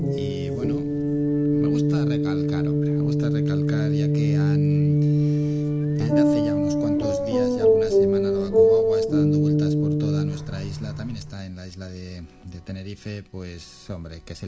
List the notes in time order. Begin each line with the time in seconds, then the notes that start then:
0.00 C#3
0.63 D3
6.09 D4
7.00 C#4
7.31 B3
7.59 A3
7.90 G3
8.52 A3
9.09 D3